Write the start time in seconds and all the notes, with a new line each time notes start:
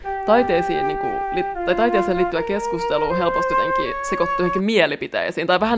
0.03 G4
1.54 F4
2.34 A#4
3.09 C5
3.83 C#5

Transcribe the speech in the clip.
taiteisiin, niin kuin, li, tai taiteeseen liittyvä keskustelu helposti jotenkin sekoittuu johonkin mielipiteisiin, tai vähän